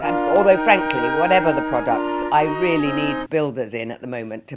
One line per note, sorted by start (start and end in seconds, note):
0.00 0.48 D4
0.00 0.48 F4
0.00 2.33 A#4
0.00 0.47 F5
0.48 0.95 D#4
0.48 1.87 D#4
0.48 1.64 G5
0.95 1.39 D#3
1.39 1.85 D#4
1.64 1.86 G#5
1.85 2.31 D4
1.85 2.33 F4
1.85 2.78 A#5
2.33 2.81 D#4
2.33 2.82 F#4
2.33 3.26 D#5
2.78 3.26 C4
2.78 3.26 D#4
2.78 3.24 G#5